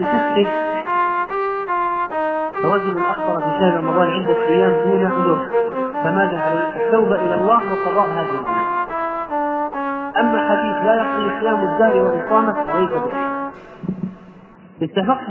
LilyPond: \new Staff \with { instrumentName = "trombone" } { \time 4/4 \tempo 4 = 142 d'4 dis'4 f'4 g'4 | f'4 dis'4 g'4 f'8 dis'8 | d'4 c'4 ais2 | c'4 ais8 c'8 d'4 dis'4 |
ais4 dis'4 g'2 | f'4 e'4 d'4 cis'4 | d'2 cis'4 d'4 | b4 cis'8. d'16 e'8 b8 cis'4 | }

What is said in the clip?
لتفسد رجل أفطر في شهر رمضان عدة أيام دون عذر فماذا عليه؟ التوبة إلى الله وقضاء هذه الأمور. أما حديث لا يقضي صيام الدار وإقامة فليس به. اتفقت